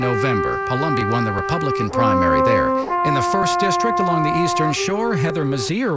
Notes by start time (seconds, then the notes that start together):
0.00 G4
1.91 C4
2.88 F4
4.75 G4